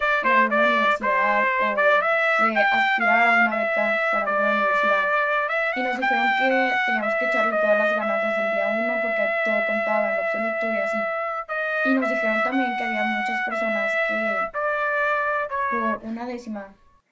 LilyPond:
\new Staff \with { instrumentName = "trumpet" } { \time 4/4 \tempo 4 = 120 d''8 c''8 d''4 c''4. d''8 | e''4 g''4 f''4 e''4~ | e''8 d''2~ d''8 e''8 fis''8 | g''4 fis''4 e''4 dis''4 |
e''1~ | e''2. dis''4 | e''4 fis''2 e''4~ | e''4 d''2 cis''4 | }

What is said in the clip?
en alguna universidad o de aspirar a una beca para alguna universidad. Y nos dijeron que teníamos que echarle todas las ganas desde el día uno porque todo contaba en lo absoluto y así. Y nos dijeron también que había muchas personas que por una décima